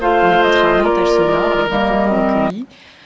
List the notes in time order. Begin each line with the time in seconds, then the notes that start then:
0.00 A3 F4 C5 F5
0.43 D#5
0.82 A#3 A#4 D5
1.26 G#3
1.69 G3 A#3 D#5
2.10 C4